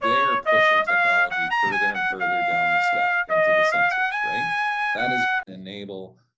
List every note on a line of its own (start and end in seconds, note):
0.01 0.44 C#5
0.45 0.86 D#5
0.86 1.30 F5
1.30 1.50 F#5
1.50 1.71 A#5
1.71 1.93 G#5
1.94 2.16 F#5
2.19 3.28 F5
3.28 3.71 D#5
3.71 3.91 F5
3.91 4.11 F#5
4.11 4.98 G#5
4.98 5.41 F#5